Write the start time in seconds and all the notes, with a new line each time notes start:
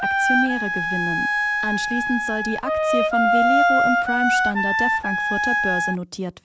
0.00 G5
0.47 G#5
2.64 D#5
3.10 F5
4.05 F#5
4.54 A5
5.02 G#5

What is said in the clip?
Aktionäre gewinnen. Anschließend soll die Aktie von Velero im Prime-Standard der Frankfurter Börse notiert